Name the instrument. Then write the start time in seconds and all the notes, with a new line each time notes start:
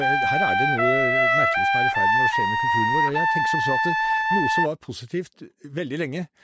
trumpet
0.00 G5
0.78 E5
1.54 G5
1.94 A5
2.32 A#5
3.13 A5